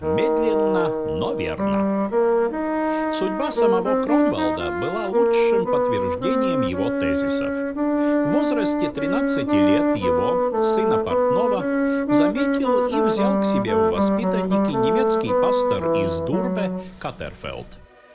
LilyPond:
\new Staff \with { instrumentName = "bassoon" } { \time 4/4 \tempo 4 = 114 dis2. g4 | ais8. dis'2 ais8 c'8 d'16~ | d'16 dis'8 f'4 ais4 b4 c'16~ | c'8. cis'2 d'4~ d'16~ |
d'4 cis'4 d'4 b4 | a4 b4 cis'4 d'8 cis'8 | b8 a8 g4 a8 g8 fis8 g8 | a4 b4 e4 fis4 | }